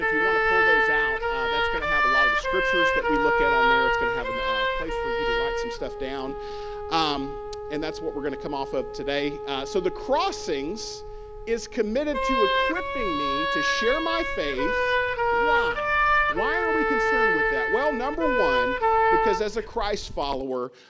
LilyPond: \new Staff \with { instrumentName = "oboe" } { \time 4/4 \tempo 4 = 99 a'2 ais'4 d''4 | c''4 ais'2 c''4 | ais'4. gis'2~ gis'8~ | gis'1~ |
gis'1 | c''4 cis''2. | b'4 ais'4 d''4 a'4~ | a'2 b'4 a'4 | }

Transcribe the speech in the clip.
If you want to pull those out, uh, that's going to have a lot of the scriptures that we look at on there. It's going to have a uh, place for you to write some stuff down. Um, and that's what we're going to come off of today. Uh, so the crossings is committed to equipping me to share my faith. Why? Why are we concerned with that? Well, number one, because as a Christ follower,